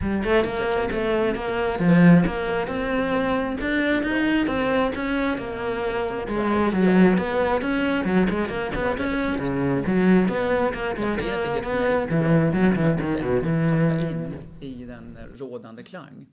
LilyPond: \new Staff \with { instrumentName = "cello" } { \time 4/4 \tempo 4 = 134 g8 a8 ais4 a4 ais4 | f4 ais4 c'2 | d'4 dis'4 c'4 cis'4 | ais2 gis4 fis4 |
b4 cis'4 fis8 gis8 ais8 b8 | cis'4 cis4 fis4 b4 | ais8 gis8 ais4 b4 e4 | fis8 e8 dis8 b,8 e2 | }